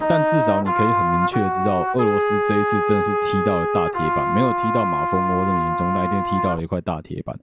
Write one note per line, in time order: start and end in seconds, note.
0.00 0.65 D#4
0.66 1.32 F4
1.32 1.98 F#4
1.98 3.94 G#4
3.94 6.58 F4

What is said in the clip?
但至少你可以很明确的知道，俄罗斯这一次真的是踢到了大铁板，没有踢到马蜂窝这么严重，那一定踢到了一块大铁板。